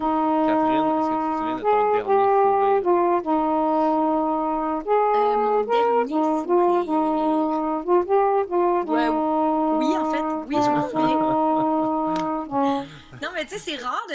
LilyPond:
\new Staff \with { instrumentName = "saxophone" } { \time 4/4 \tempo 4 = 149 dis'1 | gis'4 g'2 f'4 | dis'1 | gis'2 ais'4 dis'4 |
f'4 dis'2~ dis'8 f'8 | g'4 f'4 dis'2~ | dis'2 d'4 dis'4~ | dis'2. cis'4 | }